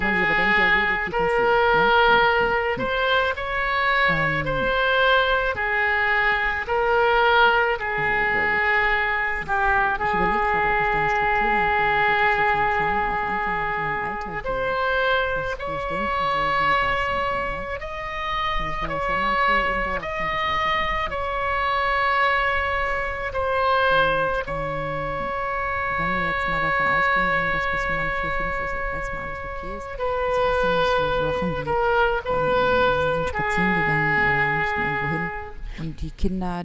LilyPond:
\new Staff \with { instrumentName = "oboe" } { \time 4/4 \tempo 4 = 54 gis'4 ais'4. c''8 cis''4 | c''4 gis'4 ais'4 gis'4~ | gis'8 g'8 gis'2.~ | gis'4 c''4 cis''2 |
dis''4 cis''4 dis''4 cis''4~ | cis''4 c''4 cis''2~ | cis''2. b'4~ | b'8 ais'8 b'4 gis'2 | }